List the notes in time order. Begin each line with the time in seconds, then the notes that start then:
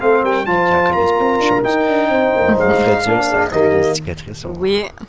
0.00 A3 C4 A4 F5
0.22 G3 A#4 G5
0.45 F3 F4 C5 A5
0.92 A#3 A#4 A#5
1.19 C4
1.39 D4
1.63 D#4 G5
1.87 D4
2.09 C4 C5
2.35 A#3
2.58 G#3 F5
3.04 A#3 D4 A#4
3.28 G#4
3.51 D#3 A#3 G4 D#5